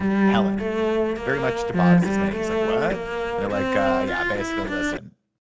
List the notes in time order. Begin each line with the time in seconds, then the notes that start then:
0.00 G3
0.59 A3
1.16 A#3
1.73 F3
2.04 G3
2.32 A3
2.92 A#3
3.50 C4
4.08 F4
4.38 E4
4.68 D4